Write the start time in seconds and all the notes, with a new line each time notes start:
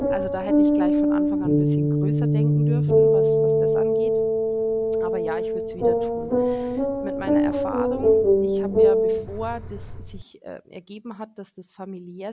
0.00 C#4
0.48 D4
1.44 D3
2.88 A3
5.81 A#3
6.30 B3
6.77 C#4
7.26 D4
7.50 C#4
7.72 B3
8.02 A3
8.23 G3
8.74 A3